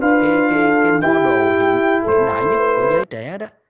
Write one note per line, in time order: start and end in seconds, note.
0.00 1.02 D4
0.00 1.01 F4
0.00 0.51 B4
0.00 1.01 F5
0.52 1.02 A4
1.01 3.04 E4
1.01 2.05 E4
1.01 2.02 G4
1.01 2.03 G5
2.02 3.04 A3
2.02 2.53 A4
2.02 3.04 C5
2.57 3.04 B4